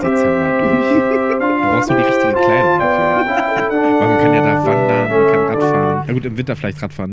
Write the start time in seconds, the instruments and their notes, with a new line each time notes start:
0.00 tuba C4, trombone G4, horn C5, trumpet E5
1.39 tuba D4, trombone F4, trumpet F5
1.63 horn B4
1.86 tuba E4, trombone G4, horn C5, trumpet G5
2.33 trombone F4, tuba F4, trumpet A5
2.78 tuba B3, horn D5, trumpet G5
3.26 tuba C#4, trombone E4, horn F5
3.48 horn A4
3.69 tuba D4, trombone D4, trumpet F#5
4.18 tuba D3
4.62 tuba G3, horn B4, trumpet E5
5.08 tuba A3, trombone C#4, horn A4
5.52 tuba D3, trumpet D5
5.60 trombone F#4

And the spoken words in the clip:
Dezember durch. du brauchst nur die richtige Kleidung dafür. Weil man kann ja da wandern, man kann Radfahren. Na gut, im Winter vielleicht Radfahren